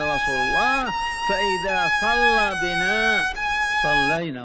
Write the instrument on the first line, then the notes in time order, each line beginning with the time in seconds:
violin
0.00 G#5
0.86 A#5
1.67 G#5
2.50 F#5
3.35 G#5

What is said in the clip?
رسول الله فإذا صلى بنا صلينا